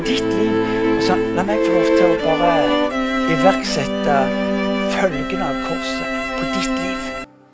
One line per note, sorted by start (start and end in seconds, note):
0.00 1.47 A2
0.00 1.45 C4
0.00 1.45 E4
0.00 1.47 A4
1.45 2.19 A3
1.45 2.18 E4
1.45 2.56 A4
1.45 2.18 C5
2.18 2.91 B3
2.18 2.90 D4
2.18 2.90 D5
2.56 7.24 G4
2.90 3.62 C4
2.90 3.61 C4
2.90 3.62 E5
3.61 5.06 G3
3.61 5.07 B3
3.61 5.11 D5
5.07 7.24 C4
5.07 7.24 E5